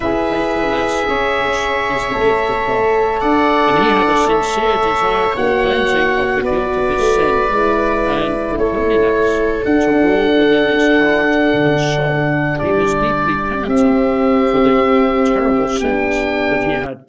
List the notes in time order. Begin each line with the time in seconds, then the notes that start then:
0.00 E4 G#4 B4 E5
1.08 C#4 C#5
2.13 A3 A4
3.20 D4 D5 F#5
4.25 A3 C#5 E5
5.36 A#3 F#4 F#5
6.41 B3 B4 D5
6.98 A3
7.49 G#3 E4
8.55 A3 A4 C#5
9.64 D4 F#5
11.53 D3
12.57 G3 G4 D5
13.66 C4 E5
15.79 B3 D4 G5